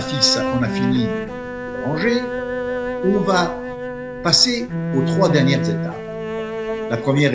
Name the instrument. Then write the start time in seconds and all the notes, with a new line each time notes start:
cello
0.00 C4
0.64 G3
0.96 A3
1.28 B3
4.68 E3
5.91 A3